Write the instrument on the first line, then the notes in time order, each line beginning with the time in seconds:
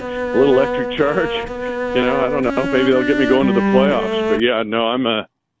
cello
0.00 B3
0.98 A#3
1.47 B3
2.43 C#4
2.92 D4
3.40 G3
3.94 A3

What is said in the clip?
a little electric charge, you know, I don't know. Maybe they'll get me going to the playoffs. But yeah, no, I'm a